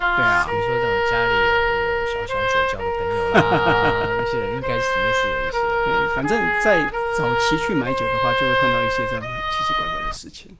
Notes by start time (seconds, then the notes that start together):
0.00 F4
0.47 A#4
2.28 C5
2.78 A#4
4.62 C5
5.52 A#4
6.23 G#4
6.92 A#4
7.85 C5
9.21 D#5